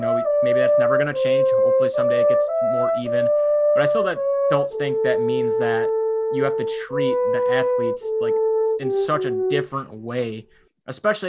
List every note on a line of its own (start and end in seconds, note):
0.00 0.25 E5
0.25 1.08 D5
1.12 1.93 C5
1.93 2.48 D5
2.48 3.03 E5
3.04 4.13 D5
4.13 4.68 C#5
4.70 6.89 A4
6.89 7.99 B4
8.01 8.81 A4
8.81 9.09 G4
9.13 9.68 F#4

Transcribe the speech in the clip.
know, maybe that's never going to change. Hopefully someday it gets more even. But I still that don't think that means that you have to treat the athletes like in such a different way especially